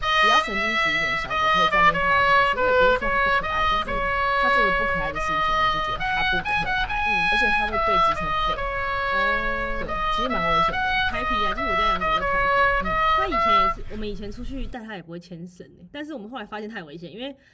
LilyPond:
\new Staff \with { instrumentName = "oboe" } { \time 4/4 \tempo 4 = 140 dis''4 e''2 dis''4 | d''8 cis''4. b'4 cis''4 | dis''4 cis''2. | dis''2 fis''4 gis''8 fis''8 |
gis''2 e''4 dis''4 | cis''2. dis''4 | e''4 fis''4 dis''4 e''4 | dis''8 cis''4. dis''4 e''4 | }